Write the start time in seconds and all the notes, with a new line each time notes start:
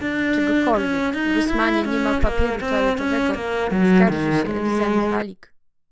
0.00 D4
0.76 C#4
1.13 D#4
1.47 E4
1.85 C#4
2.23 A#3
2.60 C4
2.97 C#4
3.34 A#3
3.70 F#3
4.08 D#3
4.45 G#3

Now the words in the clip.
czegokolwiek. W Rosmanie nie ma papieru toaletowego, skarży się Eliza Michalik